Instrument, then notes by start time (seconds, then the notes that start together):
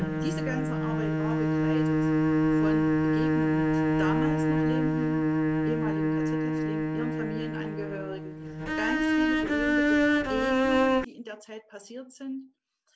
cello
0.00 D#3
8.66 D#4
9.47 D4
10.25 C4